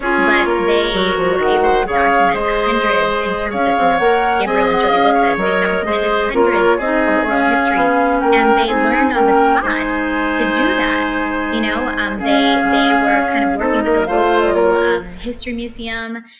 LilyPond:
<<
  \new Staff \with { instrumentName = "flute" } { \time 4/4 \tempo 4 = 128 cis''2. fis''4 | f''4 dis''2~ dis''8 f''8~ | f''8 fis''4 gis''8 fis''8 f''4 dis''8~ | dis''4. cis''4 dis''4 f''8~ |
f''4. g''4 gis''4 g''8~ | g''8 gis''2.~ gis''8~ | gis''2 f''2~ | f''4 dis''4 f''8. dis''16 cis''4 | }
  \new Staff \with { instrumentName = "oboe" } { \time 4/4 gis'4 ais'2~ ais'8 c''8 | cis''4 c''2~ c''8 cis''8~ | cis''4. dis''4. cis''4~ | cis''8 c''4 ais'4 gis'4.~ |
gis'4. ais'4 gis'4 ais'8~ | ais'8 c''2.~ c''8~ | c''2 gis'2~ | gis'4 a'8 ais'8 c''4 ais'4 | }
  \new Staff \with { instrumentName = "clarinet" } { \time 4/4 f'2 fis'2 | gis'1~ | gis'8 ais'4 gis'2 ais'8~ | ais'8 gis'4 f'4 dis'4 cis'8~ |
cis'2~ cis'8 dis'4 cis'8~ | cis'8 dis'2.~ dis'8~ | dis'2 cis'2~ | cis'4 dis'4 f'2 | }
  \new Staff \with { instrumentName = "bassoon" } { \time 4/4 cis'4 ais4 fis8 f8 dis4 | cis4 gis2~ gis8 cis'8 | c'8 ais4 c'4 cis'4 fis8~ | fis8 gis4 ais4 c'4 cis'8~ |
cis'8 b4 ais4 c'4 ais8~ | ais8 gis2.~ gis8~ | gis2 cis'4 cis4 | cis'4 c'8 ais8 a4 ais4 | }
>>